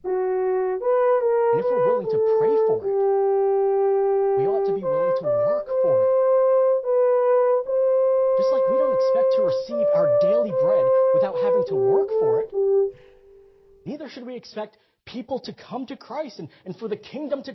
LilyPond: \new Staff \with { instrumentName = "horn" } { \time 4/4 \tempo 4 = 149 fis'2 b'4 ais'4 | b'4 a'2 g'4~ | g'1 | c''4 d''4 c''2~ |
c''4 b'2 c''4~ | c''1 | d''2 c''2 | b'4 g'4 a'4 g'4 | }